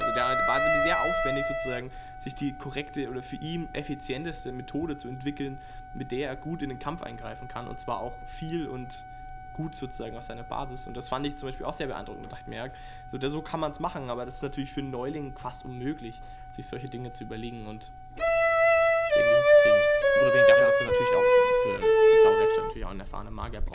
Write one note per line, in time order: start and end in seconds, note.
0.00 1.81 E5
1.81 18.17 F#5
18.19 19.10 E5
19.10 20.01 D5
20.01 20.87 C#5
20.87 21.78 B4
21.80 22.71 A4